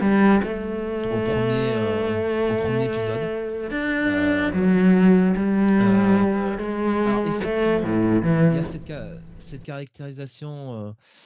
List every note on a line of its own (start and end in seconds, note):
0.00 0.41 G3
0.43 3.70 A3
3.70 4.52 D4
4.52 5.35 F#3
5.36 6.58 G3
6.58 7.40 G#3
7.43 7.83 A3
7.83 8.22 A2
8.22 8.63 E3